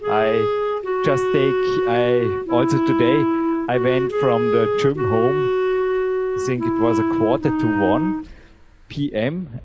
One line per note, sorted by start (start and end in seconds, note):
0.00 0.82 G#4
0.83 2.45 F#4
2.45 3.68 E4
3.68 4.09 F#4
4.09 4.91 G#4
4.95 6.57 F#4
6.57 7.39 E4
7.39 8.21 D#4